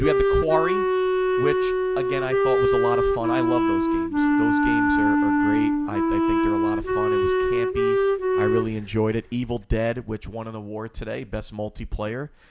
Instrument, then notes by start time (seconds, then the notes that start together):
clarinet
0.00 G4
0.46 F#4
2.28 G4
3.19 E4
4.10 D4
5.90 E4
6.83 F#4
7.72 G4
8.18 F#4